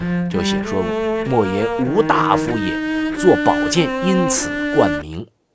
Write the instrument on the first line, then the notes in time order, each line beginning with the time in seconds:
cello
0.00 F3
0.33 G3
0.63 A3
1.26 A#3
1.86 D#3
2.51 D#4
3.15 D4
3.74 C4
4.39 D4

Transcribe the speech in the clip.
就写说，莫邪吴大夫也，做宝剑，因此冠名。